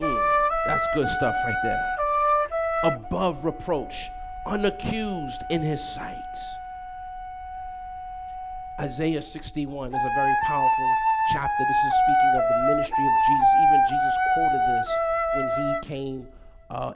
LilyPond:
\new Staff \with { instrumentName = "flute" } { \time 4/4 \tempo 4 = 121 d''4 e''4 fis''2 | d''4 e''4 fis''2~ | fis''1~ | fis''1~ |
fis''1 | gis''4 a''2 gis''4 | fis''4 e''4 a''4 g''4 | fis''2 e''2 | }